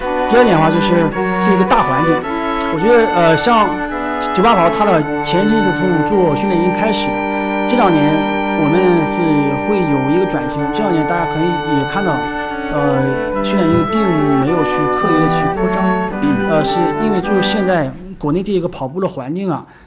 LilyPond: <<
  \new Staff \with { instrumentName = "oboe" } { \time 4/4 \tempo 4 = 108 b'2 cis''4 d''4 | e''4 fis''2 e''4~ | e''4 fis''2 g''4~ | g''1~ |
g''2. fis''4~ | fis''1 | e''2 d''2 | cis''4 b'4 a'4 g'4 | }
  \new Staff \with { instrumentName = "flute" } { \time 4/4 fis'4 b'4 ais'4 b'4 | a'2. gis'4 | a'2. ais'4~ | ais'1~ |
ais'2. a'4~ | a'2. b'4~ | b'4 a'8 g'8 fis'4 g'4 | a'4 d'8 g'4 fis'8 d'4 | }
  \new Staff \with { instrumentName = "saxophone" } { \time 4/4 d'2 fis'2 | e'4 d'2 b4 | cis'4 d'2.~ | d'1~ |
d'1~ | d'1~ | d'4 cis'4 d'4 b4 | a4 b8. c'16 d'8 a8 b4 | }
  \new Staff \with { instrumentName = "cello" } { \time 4/4 b4 g4 fis4 b4 | cis'4 d'2. | a4 d2 g4~ | g1~ |
g2~ g8 d4.~ | d2 d'8 cis'8 b8 a8 | g4 a4 b4 e4 | fis4 g4 d4 g4 | }
>>